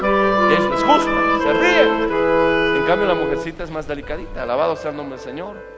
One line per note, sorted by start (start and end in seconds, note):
0.00 0.69 G3
0.00 0.36 G4
0.00 1.72 B4
0.00 0.70 D5
0.36 0.70 F4
0.70 1.41 G#3
0.70 3.48 E4
0.70 1.05 E5
1.05 1.39 D5
1.39 2.08 A3
1.39 2.08 C5
1.76 2.08 A4
2.08 3.46 E3
2.08 3.46 G#4
2.08 3.47 B4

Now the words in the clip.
Y a ellos les gusta, se ríen. En cambio la mujercita es más delicadita, alabado sea el nombre del Señor.